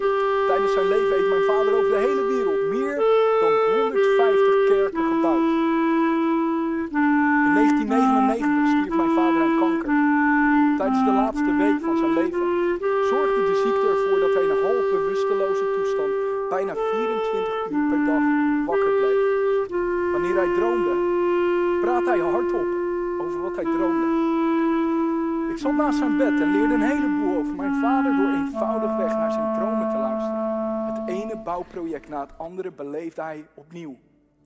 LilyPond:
\new Staff \with { instrumentName = "clarinet" } { \time 4/4 \tempo 4 = 61 g'2. a'4 | g'4 e'2 d'4 | c'8 d'8 e'4 d'4 c'8 d'8 | e'8 f'8 g'2.~ |
g'4 a'4 d'4 g'4 | f'1 | e'2 d'2 | cis'4 a2. | }